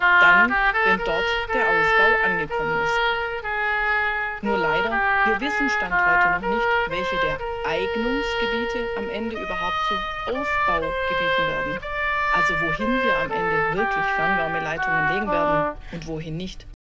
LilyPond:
\new Staff \with { instrumentName = "oboe" } { \time 4/4 \tempo 4 = 122 f'4 g'8 a'8 ais'4 a'4~ | a'4 ais'2 gis'4~ | gis'4 ais'4 g'4 gis'4 | f'4 ais'4 c''4 ais'4~ |
ais'2. dis''4~ | dis''4 d''4 c''2 | d''2 c''4 a'4 | g'2 fis'4 d'4 | }